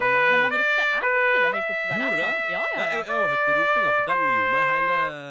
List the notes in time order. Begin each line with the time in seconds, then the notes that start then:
0.00 B4
0.50 D5
1.01 B4
1.52 E5
3.08 D5
4.08 C5